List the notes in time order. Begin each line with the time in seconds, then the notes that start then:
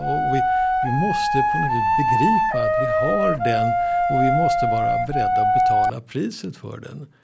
0.00 F#5
0.85 G#5
1.68 A5
2.51 D#5
3.38 F5
5.09 F#5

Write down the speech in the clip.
Och vi, vi måste på något vis begripa att vi har den och vi måste vara beredda att betala priset för den.